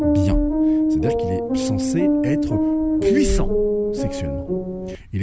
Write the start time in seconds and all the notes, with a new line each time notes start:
0.00 D4
0.50 D#4
1.03 A#3
1.49 C4
1.98 D4
2.50 D#4
3.00 G3
3.47 G#3
3.96 C#4
4.48 F#3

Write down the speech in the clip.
bien. C'est-à-dire qu'il est censé être puissant sexuellement. Il